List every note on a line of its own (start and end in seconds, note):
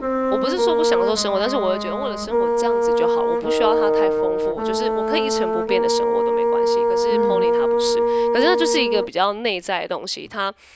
0.00 0.56 C4
0.56 1.13 A#3
1.14 2.27 G#3
2.30 3.41 A#3
3.41 4.54 D#3
4.56 5.67 A3
5.67 9.06 A#3